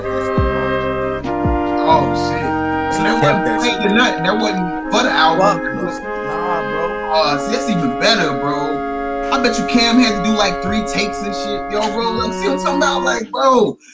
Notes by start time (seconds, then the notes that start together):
0.00 C4 G4 C5 D#5
1.23 D4 F4 A#4 F5
2.40 D#4 G5
3.61 F#5
4.81 C4 G#4 G#5
6.00 G#3 G#4 C5
7.20 C#4 C#5 F5
10.80 C#3
11.99 F#3 F#4 A#5
12.61 F4